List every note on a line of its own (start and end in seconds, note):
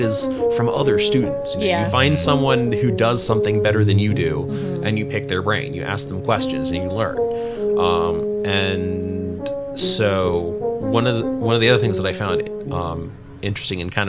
0.01 0.20 C#4
0.20 0.38 C4
0.38 0.79 A#3
0.80 1.21 G#3
1.22 2.24 C#4
2.24 2.45 C4
2.45 2.65 A#3
2.65 2.85 G#3
2.85 3.26 F#3
3.28 3.67 G#3
3.67 4.08 G#2
4.09 6.34 C#3
6.35 6.73 C4
6.73 7.14 C#4
7.14 7.55 A#3
7.55 9.38 G#3
9.38 9.79 C#4
9.80 10.21 F#3
10.23 10.61 G#3
10.61 10.81 A#3
10.82 10.99 C4
10.99 11.19 C#4
11.21 11.41 C4
11.41 11.61 A#3
11.63 11.83 G#3
11.83 12.24 F#3
12.26 12.65 G#3
12.65 13.06 C#3